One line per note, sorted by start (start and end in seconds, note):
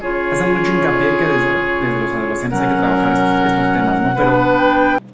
0.00 2.51 C#3
0.00 2.51 F4
0.00 2.50 G#4
0.00 2.49 C#5
2.49 4.16 F#3
2.49 4.17 C#4
2.49 4.15 A#4
2.49 4.57 F#5
4.15 4.98 B3
4.15 4.98 D4
4.15 4.98 B4
4.57 4.98 G5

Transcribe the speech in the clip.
hacen mucho hincapié que desde, desde los adolescentes hay que trabajar estos, estos temas, ¿no? Pero